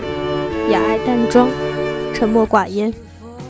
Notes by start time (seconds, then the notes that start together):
0.00 D3 F#4 A4 D5
0.50 A3 E4 C#5
0.96 D3 F#4 D5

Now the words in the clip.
雅爱淡妆，沉默寡言，